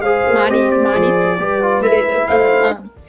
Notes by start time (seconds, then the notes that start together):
0.00 G#3 G#4 C5 F5
0.26 A#3
0.48 C4 G4 D#5
0.70 D5
0.92 F3 G#4
1.39 G3 G4 B4
1.61 F4
1.82 G#3 E4 E5
2.27 A3 C5 F5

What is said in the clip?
马里马里子之类的，嗯。嗯，